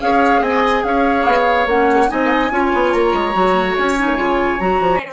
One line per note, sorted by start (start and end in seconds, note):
0.00 0.41 C#4
0.00 1.67 G#4
0.00 0.41 C#5
0.00 0.42 F5
0.41 0.83 C4
0.41 0.82 D#5
0.41 0.83 G#5
0.83 1.25 C#4
0.83 2.11 C#5
0.83 1.67 F5
1.26 1.66 B3
1.66 2.08 A#3
1.66 2.07 C#4
1.66 2.09 F#5
2.07 2.51 C4
2.07 2.49 D#4
2.07 2.52 D#5
2.07 2.92 G#5
2.51 2.71 C#4
2.51 3.32 F4
2.51 4.99 C#5
2.74 2.93 B3
2.92 3.13 A#3
2.92 3.75 A#5
3.13 3.34 G#3
3.32 3.76 F#3
3.32 3.94 F#4
3.78 4.17 C#4
3.78 4.60 G#5
3.98 4.16 D#4
4.16 4.59 C#3
4.16 4.58 F4
4.59 4.80 F#3
4.59 4.99 F#4
4.59 4.99 A#5
4.80 4.99 F3